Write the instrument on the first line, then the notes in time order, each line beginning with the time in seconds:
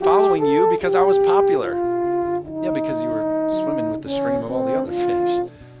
horn
0.01 G4
0.39 A4
0.81 G4
1.62 F4
2.44 D#4
4.03 C#4
4.47 C4
4.86 F4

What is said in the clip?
following you because I was popular. Yeah, because you were swimming with the stream of all the other fish.